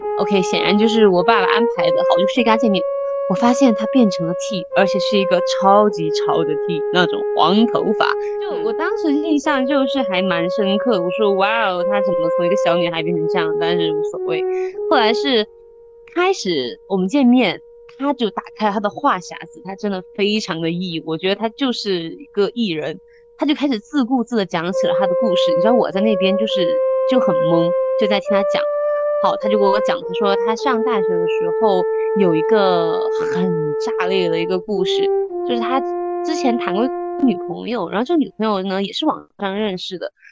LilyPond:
\new Staff \with { instrumentName = "horn" } { \time 4/4 \tempo 4 = 51 gis'4 ais'8 c''8 cis''2 | c''4 gis'2. | cis''2 c''4 gis'4 | fis'8 gis'8 ais'2.~ |
ais'1~ | ais'4 c''4 cis''8 c''4. | d''4 c''8 ais'8 a'2~ | a'4. g'8 f'2 | }